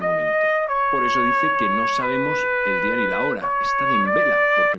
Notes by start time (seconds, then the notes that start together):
0.00 D#5
0.68 C#5
2.01 B4
3.41 C#5
4.06 D5